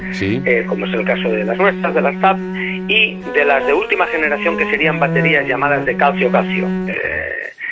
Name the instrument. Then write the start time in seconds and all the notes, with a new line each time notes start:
cello
0.00 F#3
3.22 B3
3.75 A#3
4.24 G#3
4.83 E3
5.35 C#3
5.88 F#3